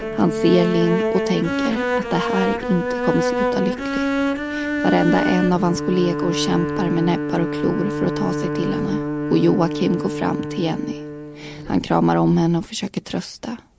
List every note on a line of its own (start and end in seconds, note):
0.00 1.44 A3
1.44 1.73 C#4
1.74 2.02 B3
2.02 2.60 A#3
2.61 3.77 B3
3.78 4.36 C#4
4.36 5.52 D4
5.53 11.64 D3